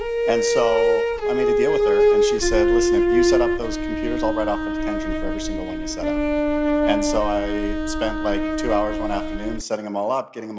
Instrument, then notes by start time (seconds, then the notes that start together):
viola
0.00 A#4
1.19 G#4
2.39 F4
3.61 D#4
6.01 D4
7.18 D#4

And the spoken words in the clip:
And so I made a deal with her, and she said, Listen, if you set up those computers, I'll write off a detention for every single one you set up. And so I spent like two hours one afternoon setting them all up, getting them